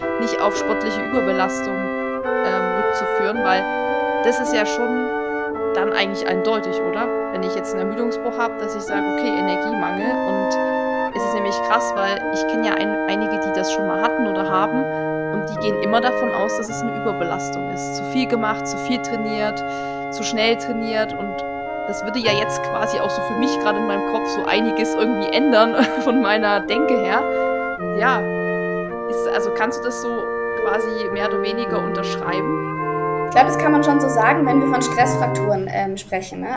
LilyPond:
<<
  \new Staff \with { instrumentName = "trumpet" } { \time 4/4 \tempo 4 = 54 e''2 fis''4 g''4 | fis''4 e''2. | fis''8. g''16 a''4 ais''8. g''4~ g''16~ | g''2 dis''4 f''4~ |
f''1 | gis''2 g''2 | f''4 dis''4 d''2~ | d''4 c''4 d''4 c''4 | }
  \new Staff \with { instrumentName = "horn" } { \time 4/4 b'4 c''2 b'4 | a'1~ | a'4 c''4 d''4 ais'4~ | ais'2 c''4 gis'4~ |
gis'1 | cis''4 ais'2. | c''4 a'4 ais'2~ | ais'4. a'8 ais'4. a'16 g'16 | }
  \new Staff \with { instrumentName = "trombone" } { \time 4/4 g'2 a'4 d'4~ | d'4 cis'2. | d'4 dis'4 f'4 dis'4~ | dis'2. cis'4~ |
cis'2.~ cis'8 dis'8 | f'2 dis'2 | c'4 f'2. | g'4. f'4. g'8 dis'8 | }
  \new Staff \with { instrumentName = "tuba" } { \time 4/4 e'8 d'8 c'4 b8 a8 b8 cis'8 | d'4 a2. | d'4 c'4 ais4 dis'4~ | dis'4 dis4 gis4 cis4~ |
cis2. cis'4 | cis4 d'4 dis'2 | a4 f4 ais4. a8 | g8 f8 dis4 d4 dis8 c8 | }
>>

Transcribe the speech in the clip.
nicht auf sportliche Überbelastung ähm, rückzuführen, weil das ist ja schon dann eigentlich eindeutig, oder? Wenn ich jetzt einen Ermüdungsbruch habe, dass ich sage, okay, Energiemangel. Und es ist nämlich krass, weil ich kenne ja ein, einige, die das schon mal hatten oder haben. Und die gehen immer davon aus, dass es eine Überbelastung ist. Zu viel gemacht, zu viel trainiert, zu schnell trainiert. Und das würde ja jetzt quasi auch so für mich gerade in meinem Kopf so einiges irgendwie ändern von meiner Denke her. Ja, ist, also kannst du das so quasi mehr oder weniger unterschreiben? Ich glaube, das kann man schon so sagen, wenn wir von Stressfrakturen ähm, sprechen. Ne?